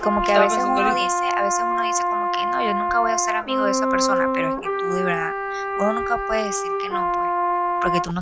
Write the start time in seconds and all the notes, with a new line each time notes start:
0.00 F4
3.46 C4
4.64 G4
6.91 F4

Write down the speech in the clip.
como que a veces uno ahorita. dice, a veces uno dice como que no, yo nunca voy a ser amigo de esa persona, pero es que tú de verdad, uno nunca puede decir que no, pues, porque tú no